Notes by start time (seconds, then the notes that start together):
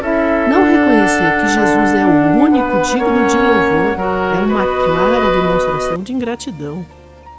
0.00 C#4 E4 A4 E5
0.50 D4 F#5
1.54 D3
2.00 D4
2.50 B3 B4
2.97 A#3 C#4 C#5
3.96 F#3 F#4 A#4
4.48 B3 B4 D#5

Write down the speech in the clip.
Não reconhecer que Jesus é o único digno de louvor é uma clara demonstração de ingratidão.